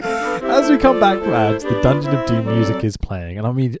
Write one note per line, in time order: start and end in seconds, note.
0.00 0.22 A3
0.00 0.19 C4
0.00 0.41 A4
0.00 0.41 F5
0.19 0.39 B3
0.19 0.39 D4
0.39 0.59 C4
0.39 0.82 E4
0.39 0.60 G4
0.39 0.80 E5
0.60 0.80 A3
0.60 0.77 C5
0.77 1.00 F3
0.77 1.22 F4
0.77 1.58 A4
0.77 1.21 D5
1.03 1.19 G3
1.19 1.59 A3
1.19 1.60 E4
1.19 1.61 C5
1.60 2.03 B3
1.60 2.01 D4
1.60 1.82 G4
1.60 2.02 D5
1.82 2.01 F4
2.01 2.83 C4
2.01 2.43 C4
2.01 2.41 E4
2.01 2.43 E5
2.42 2.84 F#3
2.42 2.83 A4
2.42 2.84 D5